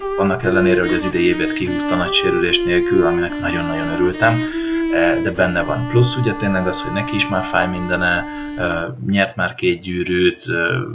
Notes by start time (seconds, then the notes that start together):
0.00 G4
0.42 F4
0.82 D#4
1.00 D4
1.12 D#4
1.66 D4
2.04 G4
2.46 F4
3.28 D4
4.13 D#4
4.51 E4
5.37 D4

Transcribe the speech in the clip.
annak ellenére, hogy az idei évet kihúzta nagy sérülés nélkül, aminek nagyon-nagyon örültem, e, de benne van. Plusz ugye tényleg az, hogy neki is már fáj mindene, e, nyert már két gyűrűt, e,